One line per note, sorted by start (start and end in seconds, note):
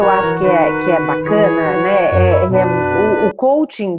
0.00 0.19 F#3
0.00 1.22 F#4
0.00 0.41 A#4
0.00 0.40 C#5
0.20 0.41 E3
0.41 1.25 D#3
0.41 0.62 B4
0.41 1.23 B4
0.64 0.83 A#4
0.83 2.08 B4
1.23 1.67 E3
1.23 1.64 G#4
1.23 2.48 C#5
1.64 2.09 F#3
1.64 2.27 F#4
2.09 2.48 F#2
2.09 2.49 A#4
2.30 2.51 E4
2.48 2.90 B2
2.48 3.31 D4
2.48 3.11 F#4
2.48 3.31 B4
2.91 3.31 B3
3.12 3.31 G#4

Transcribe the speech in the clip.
eu acho que é, que é bacana, né? É, é, o, o coaching